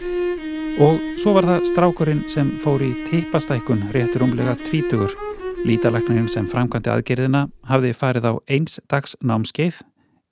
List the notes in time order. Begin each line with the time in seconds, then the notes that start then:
0.00 F4
0.37 D#4
1.15 F4
1.98 D#4
3.96 F4
4.16 D#4
4.37 C#4
4.58 D#4
4.76 F4
4.94 G4
5.17 G#4
5.39 F#4
5.54 F4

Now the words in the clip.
Og svo var það strákurinn sem fór í tippastækun réttur umlega tvítugur. Lítalæknirinn sem framkvæmdi aðgerðina hafði farið á eins dags námskeið